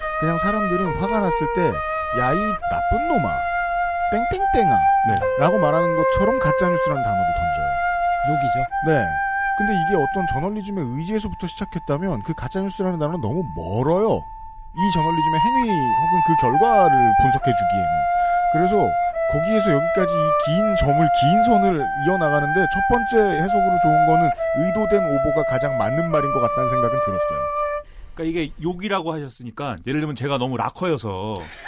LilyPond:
\new Staff \with { instrumentName = "flute" } { \time 4/4 \tempo 4 = 69 dis''4 ais'4 dis''4 f''4~ | f''4 g''4 c''2 | f''2 g''2 | a''1~ |
a''4 ais''4 a''4 g''4 | f''2 e''4 d''8 e''8 | f''4 g''2 f''4 | e''2 d''2 | }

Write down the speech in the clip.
그냥 사람들은 화가 났을 때 야 이 나쁜 놈아 땡땡땡아 네. 라고 말하는 것처럼 가짜 뉴스라는 단어를 던져요. 욕이죠. 네. 근데 이게 어떤 저널리즘의 의지에서부터 시작했다면 그 가짜 뉴스라는 단어는 너무 멀어요. 이 저널리즘의 행위 혹은 그 결과를 분석해 주기에는. 그래서 거기에서 여기까지 이 긴 점을, 긴 선을 이어나가는데 첫 번째 해석으로 좋은 거는 의도된 오보가 가장 맞는 말인 것 같다는 생각은 들었어요. 그러니까 이게 욕이라고 하셨으니까 예를 들면 제가 너무 락커여서